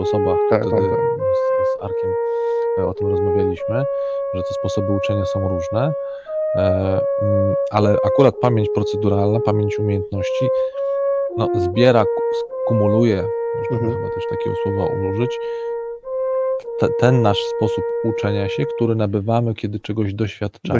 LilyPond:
\new Staff \with { instrumentName = "horn" } { \time 4/4 \tempo 4 = 101 gis'4 ais'4 c''4 ais'4~ | ais'4 gis'4 cis''2~ | cis''2~ cis''8 dis''4 cis''8~ | cis''4 c''4 gis'2~ |
gis'4 c''4 cis''4 f'8. c''16 | ais'4 c''4 ais'2~ | ais'2. c''4 | ais'1 | }